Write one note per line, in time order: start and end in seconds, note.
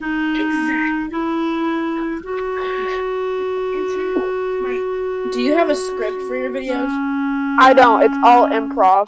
0.00 1.10 D#4
1.10 2.21 E4
2.23 6.65 F#4
6.65 8.87 C#4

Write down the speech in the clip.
Exactly. Answer my. Do you have a script for your videos? I don't. It's all improv.